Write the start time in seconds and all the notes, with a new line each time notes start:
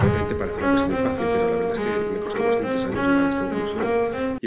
0.00 G#3
0.60 C#4
0.90 C4
1.17 A#3
1.76 G#3
2.37 A#3
2.62 C4
2.95 C#4
3.51 G#3
3.83 A#3
4.12 C4